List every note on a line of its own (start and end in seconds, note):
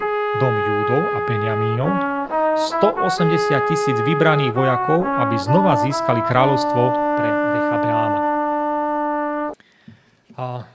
0.00 1.80 G#4
1.83 2.29 C#4
2.30 2.70 D#4
2.70 2.93 E4
2.96 3.18 F#4
3.18 4.54 G#4
4.54 5.00 F#4
5.02 5.45 C#4
5.45 5.89 D4
5.89 6.35 E4
6.35 9.53 D4